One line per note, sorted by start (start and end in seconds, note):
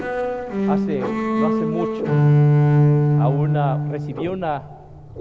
0.00 0.50 B3
0.50 1.02 G3
1.05 2.07 A3
2.07 4.17 D3